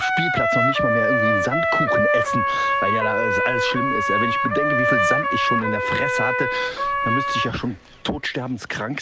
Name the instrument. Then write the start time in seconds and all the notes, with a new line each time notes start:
trumpet
0.00 F#5
0.35 E5
0.74 D5
1.50 E5
1.86 D5
2.25 C#5
3.00 B4
3.74 C#5
4.50 D5
5.23 C#5
5.62 B4
6.77 C#5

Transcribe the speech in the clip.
Spielplatz noch nicht mal mehr irgendwie einen Sandkuchen essen, weil ja da alles schlimm ist. Wenn ich bedenke, wie viel Sand ich schon in der Fresse hatte, dann müsste ich ja schon todsterbenskrank